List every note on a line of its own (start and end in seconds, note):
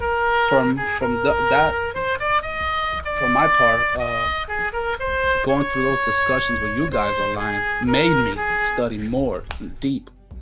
0.00 0.73 A#4
0.77 1.01 G#4
1.01 1.94 A#4
1.94 2.18 C5
2.19 2.41 D5
2.41 3.02 D#5
3.04 3.99 D5
3.99 4.47 D#5
4.48 4.72 G#4
4.72 4.97 A#4
4.99 5.47 C5
5.47 6.91 C#5
6.91 7.37 C5
7.37 7.86 G#4
7.87 8.35 A#4
8.36 8.84 G#4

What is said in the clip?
from from the, that for my part uh going through those discussions with you guys online made me study more deep